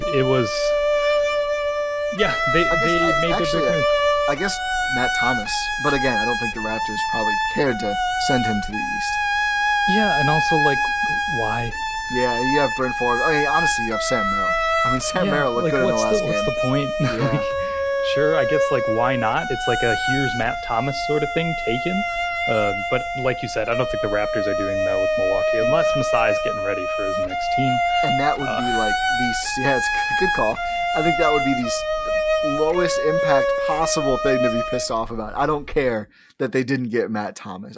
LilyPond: \new Staff \with { instrumentName = "violin" } { \time 4/4 \tempo 4 = 55 d''2 e''4 d''4 | fis''4 gis''4 a''4 fis''4 | gis''2~ gis''8. a''4 gis''16~ | gis''8. e''4 dis''2 cis''16~ |
cis''4.~ cis''16 fis''4 f''4~ f''16~ | f''4.~ f''16 dis''2~ dis''16~ | dis''4 f''4 fis''4 gis''4 | f''4 dis''4 cis''4 dis''4 | }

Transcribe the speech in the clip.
It was, yeah, they they I, made actually, their big move. I guess Matt Thomas, but again, I don't think the Raptors probably cared to send him to the East. Yeah, and also like why? Yeah, you have Bryn Forbes. I mean, honestly, you have Sam Merrill. I mean, Sam yeah, Merrill looked like, good in the last the, game. What's the point? Yeah. like, sure, I guess like why not? It's like a here's Matt Thomas sort of thing. Take him. Uh, but like you said, I don't think the Raptors are doing that with Milwaukee unless Masai is getting ready for his next team. And that would Uh, be like the yeah, it's a good call. I think that would be the, the lowest impact possible thing to be pissed off about. I don't care that they didn't get Matt Thomas.